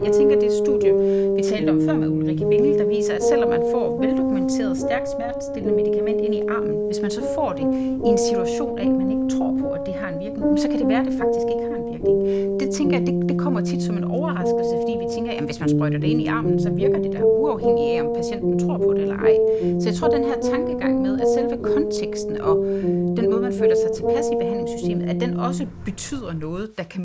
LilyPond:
\new Staff \with { instrumentName = "tuba" } { \time 4/4 \tempo 4 = 75 gis4 g4 dis4 gis4 | ais4 c'4 cis'4 gis4~ | gis4 cis'8 c'8 ais4 c'4 | cis'4 d'8 c'8 ais4 g4 |
f2 ais4. d8 | dis8 f8 g8 a8 ais4 f8 g8 | a8 f8 ais8 b8 c'8 ais8 gis4 | g8 f8 g8 a8 ais4 f4 | }